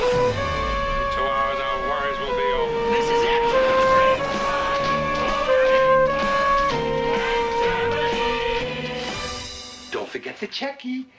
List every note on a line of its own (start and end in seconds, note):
0.00 0.32 B4
0.35 2.27 C#5
2.27 2.57 B4
2.57 3.52 A#4
3.52 4.16 C5
4.18 5.46 C#5
5.47 6.06 C5
6.06 6.70 C#5
6.70 8.62 A#4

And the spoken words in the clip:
In two hours, our worries will be over. This is it. Don't forget the Checky.